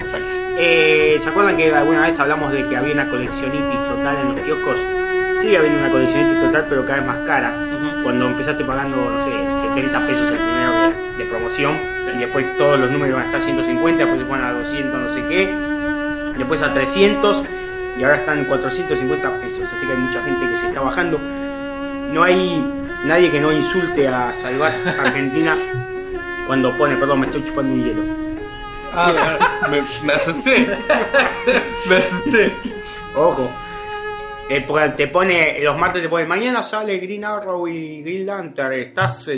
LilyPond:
\new Staff \with { instrumentName = "cello" } { \time 4/4 \tempo 4 = 55 fis'4 e'4 d'4 cis'4 | fis'4 e'4 d'2 | cis'4 d'8 e'8 fis'2 | e'4 d'2 cis'4 |
fis'2 f'4 cis'4~ | cis'4 f'4 fis'2 | f'4 dis'4 gis'2 | ais'2 gis'2 | }